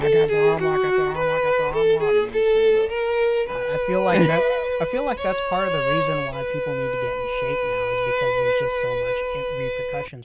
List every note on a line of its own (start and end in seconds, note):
0.01 0.29 A4
0.29 0.57 G#4
0.59 1.14 F#4
1.14 1.72 B4
1.73 2.00 A4
2.00 2.28 G#4
2.33 2.89 A4
2.89 3.46 A#4
3.46 5.17 B4
5.17 6.32 C#5
6.32 10.07 B4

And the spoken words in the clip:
I got the arm lock, got that arm lock, got that arm lock, and they just stand up. God, I feel like that. I feel like that's part of the reason why people need to get in shape now is because there's just so much repercussions